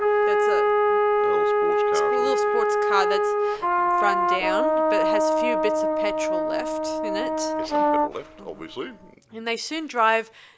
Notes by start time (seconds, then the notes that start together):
0.00 G#4
3.61 F4
4.40 D#4
7.69 D4